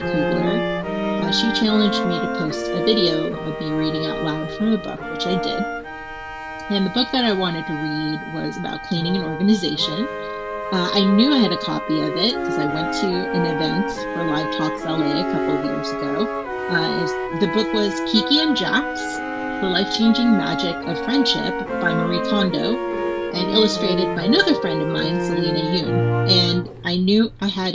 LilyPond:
<<
  \new Staff \with { instrumentName = "clarinet" } { \time 4/4 \tempo 4 = 72 c''8 d''8 dis''8 g''8 f''4 d''4 | dis''2 f''4 g''4~ | g''2.~ g''8. dis''16~ | dis''2~ dis''8. f''4 g''16~ |
g''8. gis''4 e''2 fis''16~ | fis''8. gis''4 fis''2~ fis''16 | f''4 fis''4 f''8 dis''8 cis''4 | dis''4 d''8 c''4. ais'4 | }
  \new Staff \with { instrumentName = "flute" } { \time 4/4 gis'4 ais'4 c''4 ais'4~ | ais'1~ | ais'2.~ ais'8. c''16~ | c''2~ c''8. gis'4 ais'16~ |
ais'8. c''4 gis'4 cis''4 b'16~ | b'2~ b'8. gis'4~ gis'16~ | gis'4 ais'4 c''4 ais'4~ | ais'8 a'8 ais'4. a'8 f'4 | }
  \new Staff \with { instrumentName = "viola" } { \time 4/4 f'4 dis'8 d'8 c'4 f'4 | g'2 d'4 dis'4~ | dis'1~ | dis'8. gis'4. fis'8 f'8 dis'8 cis'16~ |
cis'8. dis'4 e'8 fis'8 gis'4 fis'16~ | fis'8. e'4~ e'16 dis'2 | cis'2 c'4 f'4 | dis'8 f'8 g'4 f'8. dis'16 d'4 | }
  \new Staff \with { instrumentName = "double bass" } { \time 4/4 f4 g4 a4 ais4 | dis2 ais4 dis'4~ | dis'2~ dis'8. dis4 gis16~ | gis2~ gis8. cis'8 c'8 ais16~ |
ais8. gis4 cis'2 dis'16~ | dis'8. e'4 b4~ b16 c'4 | cis'4 ais4 a4 ais8 gis8 | g8 f8 dis4 f4 ais,4 | }
>>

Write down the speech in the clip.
Kugler, uh, she challenged me to post a video of me reading out loud from a book, which I did. And the book that I wanted to read was about cleaning and organization. Uh, I knew I had a copy of it because I went to an event for Live Talks LA a couple of years ago. Uh, was, the book was Kiki and Jax The Life Changing Magic of Friendship by Marie Kondo and illustrated by another friend of mine, Salina Yoon. And I knew I had